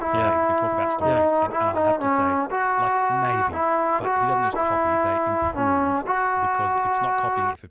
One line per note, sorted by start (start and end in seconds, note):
0.00 0.99 E4
0.99 1.50 D#4
1.50 1.74 E4
1.74 1.99 D#4
1.99 2.49 C#4
2.50 3.51 F#4
3.52 4.03 E4
4.03 4.54 F#4
4.55 5.54 E4
5.54 6.05 C#4
6.06 7.55 F#4